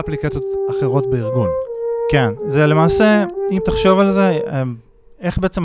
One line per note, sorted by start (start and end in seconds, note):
0.00 0.24 G#4
0.26 1.20 G4
1.20 1.66 C5
1.66 2.36 A#4
2.36 2.60 G#4
2.62 3.10 G4
3.10 3.32 F4
3.32 3.54 G4
3.54 4.01 A4
4.06 4.53 A#4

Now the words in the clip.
אפליקציות אחרות בארגון. כן, זה למעשה, אם תחשוב על זה, איך בעצם